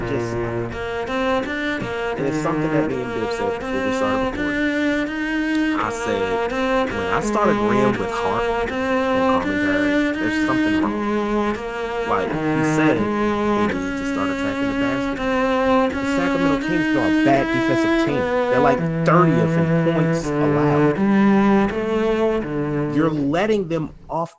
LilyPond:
\new Staff \with { instrumentName = "cello" } { \time 4/4 \tempo 4 = 83 ais,4 ais8 c'8 d'8 ais8 dis4 | ais4 c'4 d'4 dis'4 | ais4 c'8 ais8 gis4 ais4 | c'4 d'4 dis'4 gis4 |
ais4 dis4 gis4 cis'4~ | cis'4 c'4 cis'4 dis'4 | e'4 b4 e2 | d4 g4 a4 d4 | }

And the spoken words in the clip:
just, I, and it's something that me and Bib said before we started recording. I said, when I start agreeing with Harp on commentary, there's Mhm. something wrong. Like he said, they need to start attacking the basket more. The Sacramento Kings are a bad defensive team. They're like 30th in points allowed. Mhm. You're letting them off